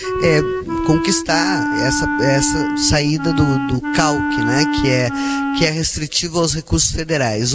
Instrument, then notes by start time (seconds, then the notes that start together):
clarinet
0.00 F#4
0.65 E4
1.25 D4
3.14 C#4
3.80 D4
5.05 C#4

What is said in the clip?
é, conquistar essa, essa saída do, do CALC, né? que, é, que é restritivo aos recursos federais.